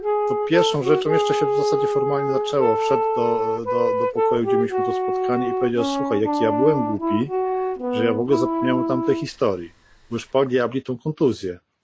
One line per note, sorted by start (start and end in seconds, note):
0.00 0.50 G#4
0.50 0.76 A4
0.79 1.04 F#4
1.04 2.56 G#4
2.56 3.60 A4
3.64 4.13 B4
4.13 4.38 A4
4.42 4.67 G4
4.67 5.70 F#4
5.72 6.21 C#4
6.21 6.97 D4
6.97 7.23 E4
7.25 7.76 F#4
7.76 8.26 B3
8.26 9.29 E4